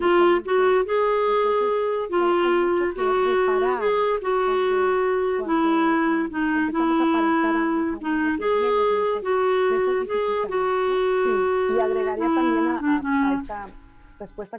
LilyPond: \new Staff \with { instrumentName = "clarinet" } { \time 4/4 \tempo 4 = 143 f'4 fis'4 gis'2~ | gis'4 f'2 fis'4~ | fis'4 gis'4 fis'2~ | fis'4 e'2 dis'4 |
e'2. dis'4 | gis'2 fis'2 | gis'4 fis'2.~ | fis'4 e'4. d'8 cis'4 | }